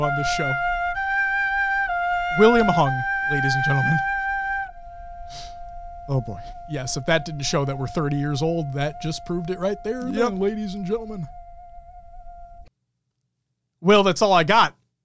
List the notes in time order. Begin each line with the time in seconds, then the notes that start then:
0.01 F5
0.95 G5
1.87 F5
2.84 G5
4.67 F5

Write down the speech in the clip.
on this show. William Hung, ladies and gentlemen. Oh boy. Yes, if that didn't show that we're 30 years old, that just proved it right there, Yep. then, ladies and gentlemen. Will, that's all I got